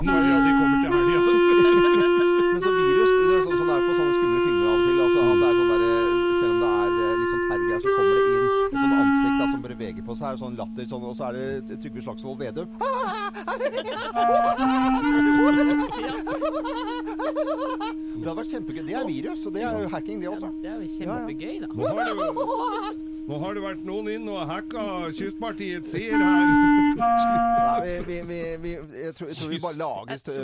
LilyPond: \new Staff \with { instrumentName = "clarinet" } { \time 4/4 \tempo 4 = 69 cis'4 f'2 fis'4 | f'1~ | f'4 g'4 cis'4 a4~ | a1~ |
a16 ais8 c'8 d'4 dis'4.~ dis'16~ | dis'1~ | dis'1~ | dis'2 d'4 ais4 | }